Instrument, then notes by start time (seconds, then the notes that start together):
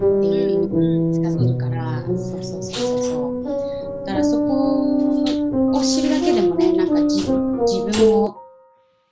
tuba
0.00 G3
0.72 E3
1.38 B2
2.07 F#3
2.76 B3
3.45 C#4
4.14 D4
5.52 C4
6.20 F4
6.55 E4
6.88 D4
7.26 C4
7.57 A#3
7.97 A3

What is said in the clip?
っていう意味で使ってるから、そうそうそうそうそう。だからそこを知るだけでもねなんか自自分を